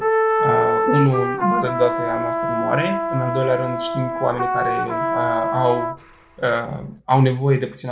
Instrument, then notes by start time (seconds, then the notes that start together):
trombone
0.00 A4
1.13 G4
1.39 F4
1.65 E4
4.37 F#4
4.88 E4